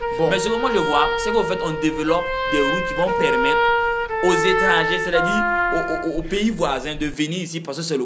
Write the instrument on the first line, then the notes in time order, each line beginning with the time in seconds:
oboe
0.00 A#4
2.07 C5
3.06 A#4
4.09 A4
5.12 F4